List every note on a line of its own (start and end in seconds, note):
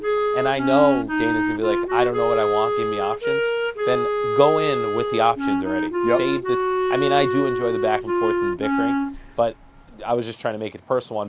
0.00 0.54 G#4
0.54 1.05 C#4
1.05 1.59 D#4
1.60 1.86 F4
1.86 2.11 F#4
2.11 3.18 G#4
3.20 3.74 A#4
3.75 5.36 G#4
5.36 5.62 C#4
5.62 5.89 D#4
5.90 6.41 F4
6.41 8.02 F#4
8.04 8.57 F4
8.57 9.10 C#4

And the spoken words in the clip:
and I know Dana's gonna be like, I don't know what I want, give me options. Then go in with the options already. Yep. Save the. T- I mean, I do enjoy the back and forth and the bickering, but I was just trying to make it a personal one.